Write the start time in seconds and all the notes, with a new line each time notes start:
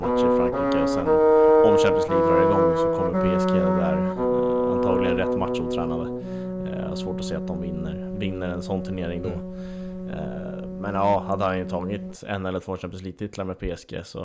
0.01 B2
0.51 C#3
1.04 D#3
2.07 E3
3.11 F#3
4.14 B2
6.19 F#3